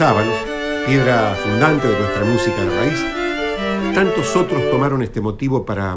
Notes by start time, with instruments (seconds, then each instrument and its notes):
0.00 cello A3, viola A4, violin C#5 A5
0.45 cello D4, violin D5 F#5
0.91 cello C4
1.34 cello B3, viola G4, violin G5
1.77 cello C4, violin C5 E5
2.04 cello D4
2.22 viola F4, cello F4, violin A5
2.67 cello B3, violin D5 G5
2.89 cello C#4, viola E4, violin E5
3.10 cello D4, viola F4, violin F5
3.36 viola A4, violin D5
3.56 cello G3, viola A#4, violin E5
3.79 viola E4, violin C#5 F5
3.91 violin B4 G5
4.01 cello A3, viola A4, violin C#5 E5
4.25 viola G4
4.44 cello D3, viola F#4, violin A4 D5